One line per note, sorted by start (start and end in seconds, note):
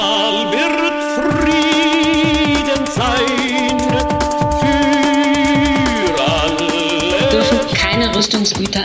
0.00 2.99 D4
3.01 3.49 C#4
3.49 7.74 D4
7.77 8.25 E4